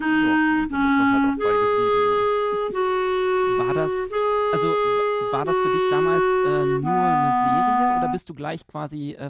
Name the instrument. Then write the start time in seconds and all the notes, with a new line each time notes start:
clarinet
0.00 D#4
0.69 C#4
1.37 G#4
2.71 F#4
4.09 G#4
5.44 F#4
6.82 B3